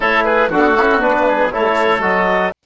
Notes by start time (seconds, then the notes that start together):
0.00 A3 E4 A4 C#5
0.24 G#4 B4
0.49 D4 F#4 A4
0.77 C#4 E4
0.99 B3 D4 B4
1.28 G#4
1.51 A3 E4 A4 C#5
2.01 F#3 F#4 D#5